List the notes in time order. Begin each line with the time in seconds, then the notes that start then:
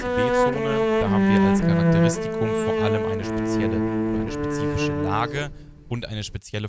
0.00 B3
0.53 A3
1.06 G3
1.60 E3
2.14 A3
3.20 A2
4.27 D3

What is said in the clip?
die B-Zone. Da haben wir als Charakteristikum vor allem eine spezielle oder eine spezifische Lage und eine spezielle